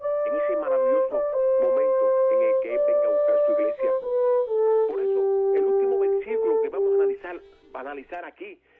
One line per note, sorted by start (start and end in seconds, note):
0.00 0.65 D5
0.65 1.09 C5
1.11 1.33 D5
1.33 2.67 C5
2.68 3.78 D5
3.78 4.00 C5
4.02 4.47 B4
4.47 4.90 A4
4.90 6.25 G4
6.26 6.71 A4
6.73 7.18 G4